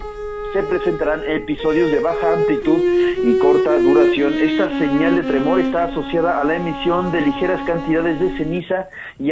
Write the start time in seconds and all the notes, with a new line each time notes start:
0.00 G#4
1.58 A#4
2.08 G#4
2.63 F4
3.14 F#4
3.66 F4
4.16 D#4
4.69 C#4
5.21 C4
5.75 C#4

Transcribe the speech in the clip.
se presentarán episodios de baja amplitud y corta duración. Esta señal de tremor está asociada a la emisión de ligeras cantidades de ceniza y